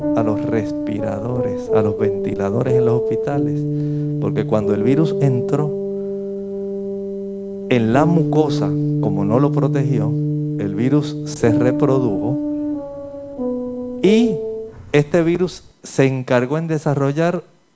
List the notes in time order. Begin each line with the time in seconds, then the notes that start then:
0.00 D4
0.97 C#4
1.35 B3
1.67 A3
1.97 G3
2.67 A3
3.29 D3
4.59 G3
7.92 D3
11.43 D4
12.73 C#4
13.37 B3
14.03 A3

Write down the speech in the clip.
a los respiradores, a los ventiladores en los hospitales? Porque cuando el virus entró en la mucosa, como no lo protegió, el virus se reprodujo y este virus se encargó en desarrollar